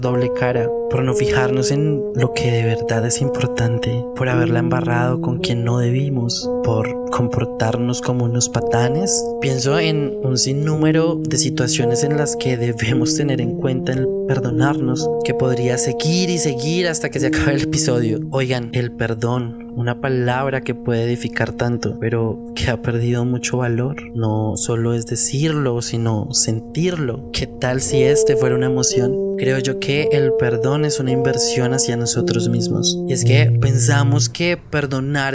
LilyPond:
\new Staff \with { instrumentName = "tuba" } { \time 4/4 \tempo 4 = 56 b8 ais8 gis4 ais4 b4 | e4 fis4 b2 | ais4 gis4 dis4 ais4 | dis8 f8 g8 dis8 ais2 |
dis4 ais2.~ | ais1~ | ais2 a4 g4 | a4 ais4 f4 ais,4 | }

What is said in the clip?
doble cara, por no fijarnos en lo que de verdad es importante, por haberla embarrado con quien no debimos, por comportarnos como unos patanes. Pienso en un sinnúmero de situaciones en las que debemos tener en cuenta el perdonarnos, que podría seguir y seguir hasta que se acabe el episodio. Oigan, el perdón, una palabra que puede edificar tanto, pero que ha perdido mucho valor. No solo es decirlo, sino sentirlo. ¿Qué tal si este fuera una emoción? Creo yo que el perdón es una inversión hacia nosotros mismos. Y es que pensamos que perdonar